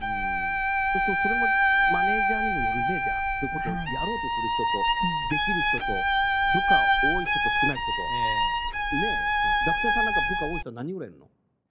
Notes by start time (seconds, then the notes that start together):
0.00 G5
3.86 A#5
5.30 G#5
5.80 G5
7.25 G#5
7.74 A#5
8.73 G#5